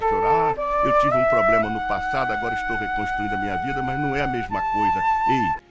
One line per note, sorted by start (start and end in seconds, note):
0.00 0.55 A4
0.56 1.11 D5
1.11 1.62 E5
1.62 4.48 F#5
4.50 5.59 A5